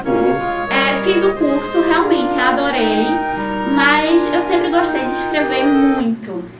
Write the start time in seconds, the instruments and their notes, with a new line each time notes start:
0.00 bassoon A#3, clarinet C#4, oboe C#5, flute F5
0.37 bassoon G#3, clarinet F4
0.66 bassoon G3, clarinet A#4, flute D#5
1.35 bassoon G#3, clarinet G#4, oboe C5
1.71 clarinet G4
2.00 bassoon D4, clarinet F4, oboe A#4, flute F5
2.69 clarinet D#4, bassoon D#4, flute G5
3.36 bassoon G3, flute A#5
4.04 bassoon D4, clarinet F4, flute G#5
4.70 bassoon D#4, clarinet D#4, flute G5
5.01 clarinet F4
5.36 bassoon D#3, clarinet G4, oboe D#5
5.70 clarinet A4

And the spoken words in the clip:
Uhum. É, fiz o curso, realmente adorei, mas eu sempre gostei de escrever muito.